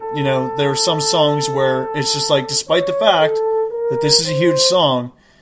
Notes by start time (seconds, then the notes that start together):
0.00 A4
2.67 C#5
3.19 A4
3.70 A#4
4.25 C5